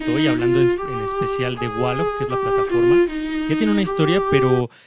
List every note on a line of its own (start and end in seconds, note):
0.00 0.38 D#4
0.38 0.77 F4
0.77 1.54 G4
1.56 2.29 G#4
2.29 2.68 G4
2.70 3.07 F4
3.07 3.84 D#4
3.85 4.61 G4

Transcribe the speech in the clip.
toy, hablando en, en especial de Wallow, que es la plataforma, ya tiene una historia, pero